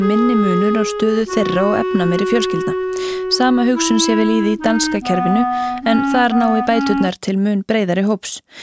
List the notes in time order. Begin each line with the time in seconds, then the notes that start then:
0.00 G#4
1.25 F#4
3.73 E4
4.57 D#4
5.00 B3
5.81 C#4
6.27 B3
6.68 C#4